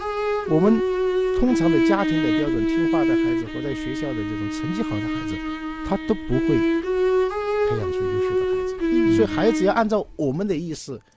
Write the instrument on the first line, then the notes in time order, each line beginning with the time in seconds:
viola
0.00 G#4
0.45 F#4
1.49 E4
1.97 D#4
2.45 E4
3.47 D#4
6.32 E4
6.83 F#4
7.30 G#4
7.80 F#4
8.79 E4
9.27 D#4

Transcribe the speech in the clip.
我们通常的家庭的标准，听话的孩子或在学校的这种成绩好的孩子，他都不会培养出优秀的孩子。嗯所以孩子要按照我们的意思